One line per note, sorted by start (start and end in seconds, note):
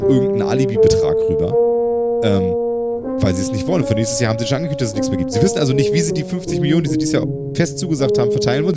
0.00 0.74 G3
0.74 1.49 A3
1.49 3.01 A#3
3.03 3.79 C4
3.79 4.93 C#4
4.95 5.32 C4
5.32 5.69 A#3
5.69 6.07 G#3
6.08 6.46 F#3
6.47 6.85 F3
6.86 7.21 D#3
7.21 7.97 C#3
7.98 8.74 G#3